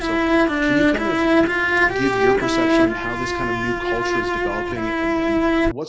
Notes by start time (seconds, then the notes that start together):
0.00 E4
0.48 D4
0.97 E4
1.46 F4
1.89 G4
2.40 E4
2.87 F4
4.75 E4